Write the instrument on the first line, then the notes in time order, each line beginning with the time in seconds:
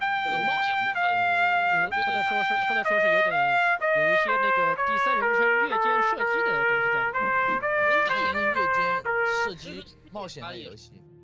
trumpet
0.00 G5
0.94 F5
1.90 G5
2.84 D#5
3.31 F5
3.80 D#5
4.27 C5
4.76 C#5
5.21 A#4
5.70 A4
6.18 A#4
7.13 C5
7.61 D5
8.09 C5
8.33 D5
8.55 C5
9.05 A#4